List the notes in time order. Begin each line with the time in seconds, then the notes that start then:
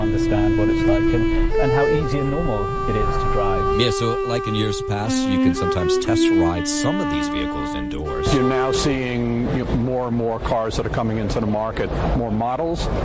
0.00 E4
1.50 A4
2.00 G4
5.04 C4
5.55 G4
5.77 F#4
6.05 E4
6.53 D4
8.05 G4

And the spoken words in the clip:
understand what it's like and, and how easy and normal it is to drive. Yeah, so like in years past, you can sometimes test ride some of these vehicles indoors. You're now seeing more and more cars that are coming into the market, more models